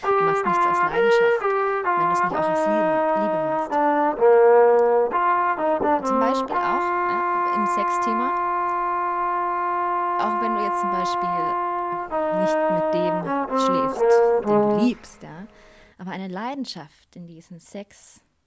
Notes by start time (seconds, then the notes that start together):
0.03 G4
0.44 F4
0.93 A#4
1.41 G4
1.84 F4
2.33 D#4
3.70 D4
4.17 A#3
5.12 F4
5.57 D#4
5.83 D4
6.01 C4
6.53 F4
12.10 D#4
13.24 C#4
13.49 C4
13.96 A#3
14.43 G#3